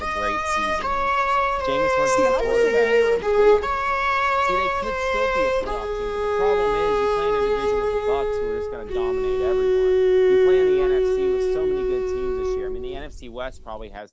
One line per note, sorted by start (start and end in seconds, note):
0.00 0.81 D#5
0.82 1.60 C#5
1.60 2.39 C5
2.39 3.20 A#4
3.22 3.62 G#4
3.62 4.83 C#5
4.83 5.64 C5
5.66 8.89 G#4
8.89 12.95 F#4